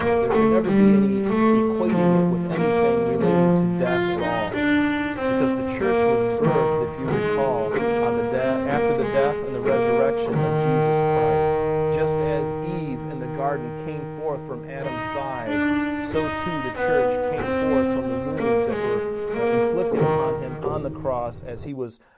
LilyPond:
\new Staff \with { instrumentName = "double bass" } { \time 4/4 \tempo 4 = 93 ais8 a8 g4 a4 f4 | ais4 f4 f'8 dis'8 d'4 | c'4 ais4 dis4 gis4 | ais4 c'8 ais8 gis4 ais4 |
dis1~ | dis2. dis'4 | d'4 dis'4 b4 c'4~ | c'8 ais8 gis4 ais4 dis4 | }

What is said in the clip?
Uh, there should never be any equating it with anything relating to death at all because the church was birthed, if you recall, on the de- after the death and the resurrection of Jesus Christ. Just as Eve in the garden came forth from Adam's side, so too the church came forth from the wounds that were uh, inflicted upon him on the cross as he was